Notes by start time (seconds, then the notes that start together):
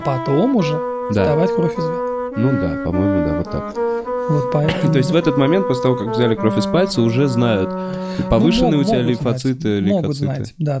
0.00 E4
0.57 B3
1.17 A#3
1.74 B3
2.30 C#4
2.91 D4
3.44 G#3
3.74 A#3
4.04 B3
4.61 F#3
5.19 B3
6.04 A3
6.36 G3
6.92 F#3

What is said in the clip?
а потом уже да. сдавать кровь из вены. Ну да, по-моему, да, вот так. Вот поэтому, То есть в этот момент, после того, как взяли кровь из пальца, уже знают, повышенные ну, мог, у тебя лимфоциты, знать, Могут знать, да.